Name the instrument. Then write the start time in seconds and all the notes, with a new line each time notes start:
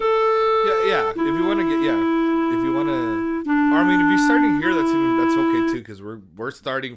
clarinet
0.00 A4
1.15 E4
3.45 D4
4.60 E4